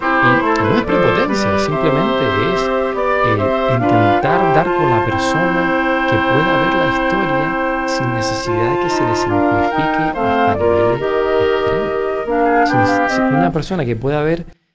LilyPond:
<<
  \new Staff \with { instrumentName = "flute" } { \time 4/4 \tempo 4 = 142 c''2 d''2 | e''2. d''4 | e''4 f''4 g''4 a''4 | g''1~ |
g''1 | a''2 f''4 g''4 | f''4 d''4 dis''2~ | dis''4 f''4 g''8 f''8 dis''8 f''8 | }
  \new Staff \with { instrumentName = "oboe" } { \time 4/4 g'4 a'8 b'8 c''4 b'4 | c''2. d''4 | c''4 b'4 c''2~ | c''1~ |
c''1~ | c''2 ais'2 | c''4 ais'2.~ | ais'4. gis'8 g'2 | }
  \new Staff \with { instrumentName = "clarinet" } { \time 4/4 e'2 a'4 g'4~ | g'1~ | g'4 f'4 g'4 f'4 | e'1~ |
e'1 | f'2. dis'4 | c'4 f'4 g'2~ | g'4 d'2 c'4 | }
  \new Staff \with { instrumentName = "bassoon" } { \time 4/4 c'8 b8 a4 f4 g4 | c2 c'4 b4 | c'4 d'4 e'4 f'4 | c'1~ |
c'1 | f'4 dis'4 d'4 dis'4 | a4 ais4 dis2~ | dis4 ais4 b4 c'4 | }
>>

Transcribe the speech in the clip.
Y no es prepotencia, simplemente es eh, intentar dar con la persona que pueda ver la historia sin necesidad de que se le simplifique hasta niveles extremos. Sin- si- una persona que pueda ver